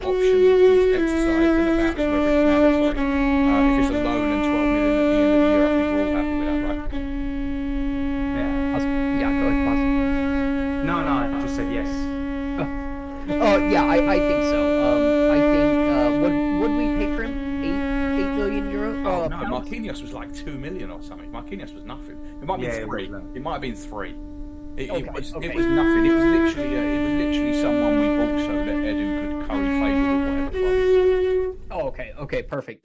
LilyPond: \new Staff \with { instrumentName = "viola" } { \time 4/4 \tempo 4 = 61 fis'4 e'4 d'4 cis'4 | d'2. cis'4~ | cis'1~ | cis'4. d'2~ d'8~ |
d'4. cis'2 d'8~ | d'1~ | d'2 e'4 d'4~ | d'2 cis'4 fis'4 | }